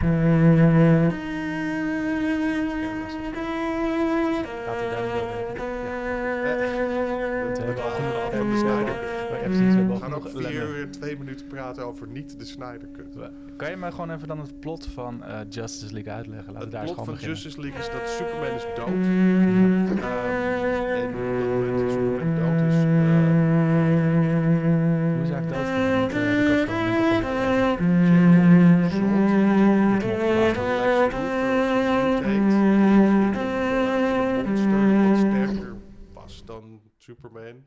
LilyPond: \new Staff \with { instrumentName = "cello" } { \time 4/4 \tempo 4 = 54 e4 dis'2 e'4 | ais4 b2 ais8 gis8 | ais8 fis8 cis'2.~ | cis'1 |
ais4 fis4 b4 b,4 | e2. c'8 d'8 | e'8 c'8 f4 g4 a8 b8 | c'4 g4 c'4 g4 | }